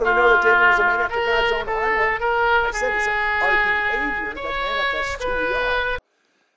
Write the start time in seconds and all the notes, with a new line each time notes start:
0.03 F4
1.09 A#4
1.66 A4
2.20 A#4
2.72 G#4
4.35 C#5
5.20 B4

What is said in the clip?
do we know that David was a man after God's own heart? Well, I said it's our behavior that manifests who we are.